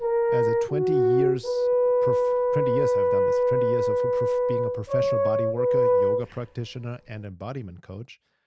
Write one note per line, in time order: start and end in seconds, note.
0.00 0.69 A#4
0.69 1.38 F#4
1.43 4.87 B4
4.87 5.56 C#5
5.56 6.25 B4